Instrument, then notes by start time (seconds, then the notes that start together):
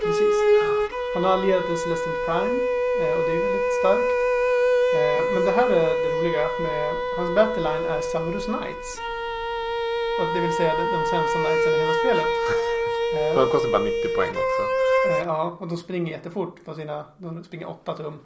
violin
0.00 G#4
0.91 B4
8.96 A#4
14.34 C5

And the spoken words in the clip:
Precis. Han har allierat en Celestant Prime eh, och det är väldigt starkt. Eh, men det här är det roliga med hans battleline är Saurus Knights. Och det vill säga de, de sämsta knightsen i hela spelet. Eh, De kostar bara 90 poäng också. Eh, ja, och de springer jättefort på sina, de springer 8 tum.